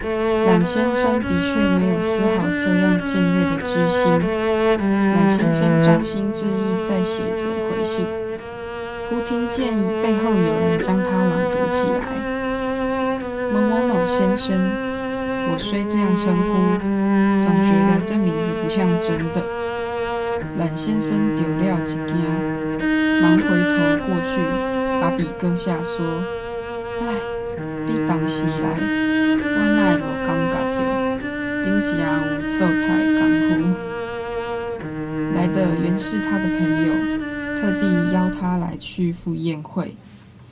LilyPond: \new Staff \with { instrumentName = "cello" } { \time 4/4 \tempo 4 = 50 a8 b8 cis'8 a8 d'8 cis'8 b8 a8 | g8 e8 a2 ais4 | a4 b4 c'4 b4 | c'4 gis4 g4 a4 |
ais4 dis2 dis'8 d'8 | c'4 ais2 dis4 | dis'8 d'8 c'4 d'4 dis'4 | ais4 dis4 dis'4 d'4 | }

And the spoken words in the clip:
懒先生的确没有丝毫这样僭越的居心。懒先生专心致意在写着回信，忽听见背后有人将他朗读起来：“某某某先生，我虽这样称呼。”总觉得这名字不像真的。懒先生丢了一惊，忙回头过去，把笔搁下，说：“哎，你当时来，我哪会无感觉到，顶真有做菜功夫。来的原是他的朋友，特地邀他来去赴宴会。